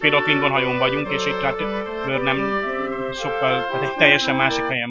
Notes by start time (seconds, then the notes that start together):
0.00 D4 F#4 A4 D5
0.25 C#4
0.52 B3 B4
0.78 G4
1.04 F#3 A4 C5
1.57 G3 B4
1.84 A3 C5
2.11 B3 G4 D5
2.36 G3
2.61 C4 E5
2.90 C5
3.15 G4 A4 F5
3.43 F4
3.68 E4 G4 G5
3.95 D4 F4
4.19 C4 E4
4.47 A#3 D5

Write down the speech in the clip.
például Klingon hajón vagyunk, és itt hát nem sokkal, tehát egy teljesen másik helyen